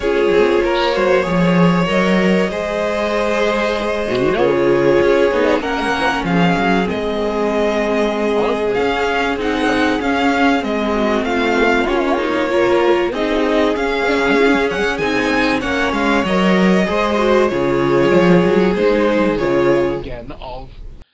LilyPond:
<<
  \new Staff \with { instrumentName = "violin" } { \time 4/4 \tempo 4 = 96 cis''2. dis''4~ | dis''2. cis''4~ | cis''4 fis''4 f''4 dis''4~ | dis''2 f''4 fis''4 |
f''4 dis''4 f''4 cis''4~ | cis''4 dis''4 f''4. fis''8 | gis''4 fis''8 f''8 dis''2 | cis''2 c''4 cis''4 | }
  \new Staff \with { instrumentName = "violin" } { \time 4/4 gis'4 ais'8 c''8 cis''2 | c''2. gis'4~ | gis'4 ais'4 gis'2~ | gis'1~ |
gis'4. fis'8 f'2 | ais'4 gis'2.~ | gis'4 cis''2 c''4 | gis'1 | }
  \new Staff \with { instrumentName = "viola" } { \time 4/4 f'4. fis'8 gis'4 ais'4 | gis'2~ gis'8 fis'8 f'4~ | f'8 dis'8 cis'2 c'4~ | c'2 cis'4 dis'4 |
cis'4 c'2 cis'8 dis'8 | f'4 dis'4 cis'2 | dis'4 cis'4 ais'4 gis'8 fis'8 | f'2 dis'4 f'4 | }
  \new Staff \with { instrumentName = "cello" } { \time 4/4 cis'8 c'8 ais4 f4 fis4 | gis2. cis4 | cis'8 b8 ais4 f8 fis8 gis4~ | gis2 cis'4 c'4 |
cis'4 gis4 a4 ais4~ | ais4 c'4 cis'2 | c'4 ais8 gis8 fis4 gis4 | cis4 f8 fis8 gis4 cis4 | }
>>